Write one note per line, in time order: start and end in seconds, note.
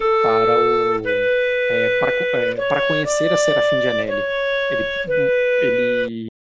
0.00 1.00 A4
1.04 2.57 B4
2.57 3.05 C#5
3.05 4.07 D5
4.07 5.08 C#5
5.08 6.08 B4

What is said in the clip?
para o para, para conhecer a Serafim de Anelli. Ele, ele